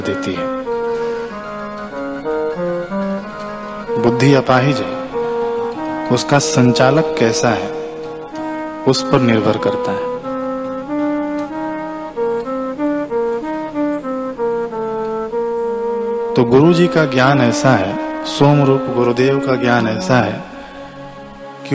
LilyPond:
\new Staff \with { instrumentName = "bassoon" } { \time 4/4 \tempo 4 = 94 cis'8 c'8 ais4 gis4 cis8 dis8 | f8 g8 gis4 ais4 c'4 | ais4 dis'4 dis2~ | dis4 dis'4 c'4 b4 |
c'4 d'4 dis'4 ais8 c'8 | d'8 ais8 dis'8 d'8 c'8 ais8 a4 | ais2 c'4 d'4 | dis'4 c'4 cis'4 fis4 | }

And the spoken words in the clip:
देती है। बुद्धि अपाहिज है। उसका संचालक कैसा है, उस पर निर्भर करता है। तो गुरु जी का ज्ञान ऐसा है सोम रूप गुरुदेव का ज्ञान ऐसा है, कि